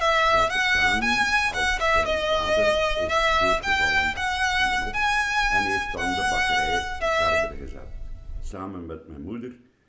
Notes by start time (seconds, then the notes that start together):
0.00 E5
0.49 F#5
1.01 G#5
1.53 F#5
1.80 E5
2.05 D#5
3.08 E5
3.63 G5
4.16 F#5
4.93 G#5
5.96 F#5
7.00 E5